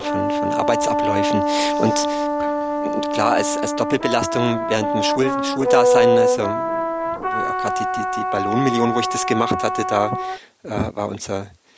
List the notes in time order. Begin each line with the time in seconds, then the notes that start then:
0.00 D4
4.00 E4
4.79 D4
5.20 C#4
5.61 B3
6.39 E4
7.23 F#4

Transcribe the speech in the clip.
von, von Arbeitsabläufen. Und klar, als, als Doppelbelastung während dem Schul, Schuldasein, also wo ja gerade die, die, die Ballonmillion, wo ich das gemacht hatte, da äh, war unser,